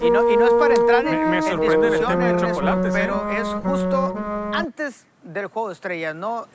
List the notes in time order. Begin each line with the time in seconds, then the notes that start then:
0.00 A#3
1.02 D#4
1.54 D#3
2.06 F3
2.60 F#3
3.09 G#3
3.63 F#3
4.13 G#3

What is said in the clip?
Y no, y no es para entrar en, me, sorprende el tema de chocolates, ¿eh? pero es justo antes del juego de estrellas, ¿no?